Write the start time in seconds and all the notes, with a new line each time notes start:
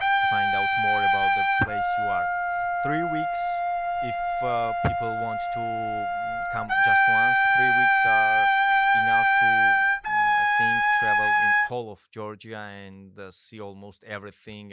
0.00 G5
1.66 F5
6.68 G5
10.03 G#5